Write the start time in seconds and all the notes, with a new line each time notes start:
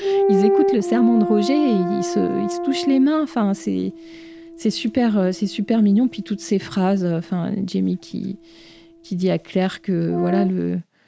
0.00 G4
0.78 F4
3.10 E4
10.09 F4